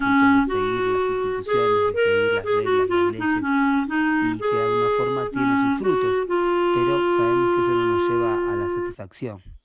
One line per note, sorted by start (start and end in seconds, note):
0.00 0.46 C#4
0.46 1.43 F#4
1.45 1.93 G#4
1.93 2.42 A#4
2.43 2.63 G#4
2.63 2.87 F#4
2.87 3.11 F4
3.18 3.40 D#4
3.40 3.86 C#4
3.86 4.35 D#4
4.39 5.31 G#4
5.31 5.80 C#4
5.80 6.27 F#4
6.27 8.93 F4